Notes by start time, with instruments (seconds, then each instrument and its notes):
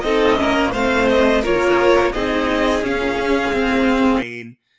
0.00 cello C4, viola D#4, violin A4 D#5
0.37 cello A#3, viola C#4, violin A#4
0.71 cello A3, viola C4, violin C5 F5
1.09 violin D#5
1.41 cello A#3, viola F4, violin A#4 C#5
2.12 cello C4, viola D#4, violin G#4 D#5
2.82 cello C#4, viola C#4, violin F5
3.52 cello C4, viola C4